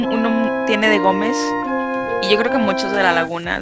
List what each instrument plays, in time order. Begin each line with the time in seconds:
0.00 tuba C4, trombone E4, horn C5, trumpet G#5
0.82 tuba D4, trombone F4, horn A#4, trumpet A#5
1.63 tuba C4, horn C5, trumpet G#5
2.06 tuba A#3
2.46 tuba C4, trombone E4, trumpet G5
2.86 horn A#4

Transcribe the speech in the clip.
uno tiene de Gómez, y yo creo que muchos de la laguna